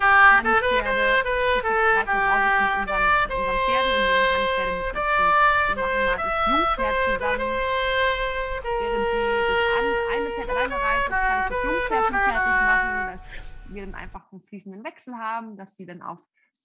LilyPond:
\new Staff \with { instrumentName = "oboe" } { \time 4/4 \tempo 4 = 146 g'4 a'8 b'8 c''4 b'4 | a'4 g'2 d''4 | c''1 | d''2 c''4 e''4~ |
e''8 c''4 b'8 c''2~ | c''4 ais'2.~ | ais'4. b'8 cis''4 fis'4 | b'4 a'8 g'8 fis'2 | }